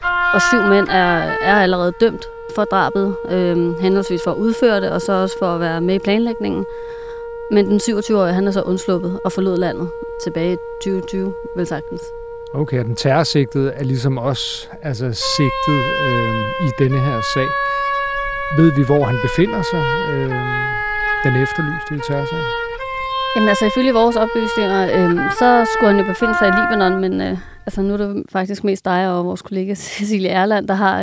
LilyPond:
\new Staff \with { instrumentName = "oboe" } { \time 4/4 \tempo 4 = 71 f'4 g'8 a'8 ais'2~ | ais'1~ | ais'1~ | ais'1~ |
ais'2 c''2 | cis''2~ cis''8 b'8 ais'4 | gis'2 ais'4 c''4~ | c''8 ais'4 a'16 g'16 a'4 f'4 | }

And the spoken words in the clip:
Og syv mænd er, er allerede dømt for drabet, øh, henholdsvis for at udføre det, og så også for at være med i planlægningen. Men den 27-årige, han er så undsluppet og forlod landet tilbage i 2020, vel sagtens. Okay, og den terrorsigtede er ligesom også altså, sigtet øh, i denne her sag. Ved vi, hvor han befinder sig, øh, den efterlyste i terrorsagen? Jamen altså, ifølge vores oplysninger, øh, så skulle han jo befinde sig i Libanon, men øh, altså, nu er det faktisk mest dig og vores kollega Cecilie Erland, der har